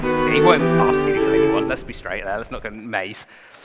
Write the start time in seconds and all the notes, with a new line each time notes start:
0.00 D#3 B3 F#4 B4
0.31 A4
0.58 E3 G4
0.87 D3
1.14 C#3 E4 A4